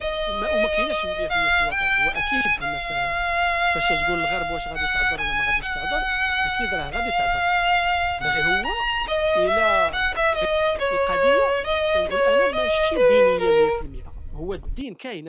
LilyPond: \new Staff \with { instrumentName = "violin" } { \time 4/4 \tempo 4 = 139 dis''2. f''4 | g''4 gis''4 f''2~ | f''2. fis''4 | gis''4 fis''2. |
f''2. fis''4 | ais''4 dis''4 e''4 fis''8 e''8 | dis''4 cis''2 dis''4 | cis''4 dis''4 b'4 ais'4 | }